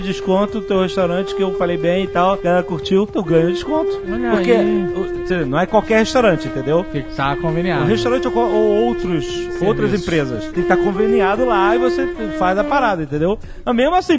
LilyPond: \new Staff \with { instrumentName = "viola" } { \time 4/4 \tempo 4 = 148 g'1~ | g'1 | f'4 g'4 f'2~ | f'2 dis'2~ |
dis'2 f'2~ | f'1~ | f'4 dis'4 f'4 g'4 | f'2 dis'4 d'4 | }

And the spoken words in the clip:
desconto do teu restaurante que eu falei bem e tal, a galera curtiu, tu ganha o desconto. Olha Porque aí. o- você- não é qualquer restaurante, entendeu? Que tá O conveniado. restaurante ou, ou outros, outras empresas. Tem que estar conveniado lá e você faz a parada, entendeu? Mas mesmo assim,